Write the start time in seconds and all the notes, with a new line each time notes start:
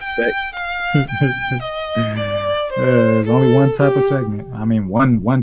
0.00 G5
0.52 F5
1.07 G5
1.59 D#5
2.16 D5
2.70 C5
3.25 A4
3.78 G4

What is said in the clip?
sec? Uh, there's only one type of segment. I mean, one one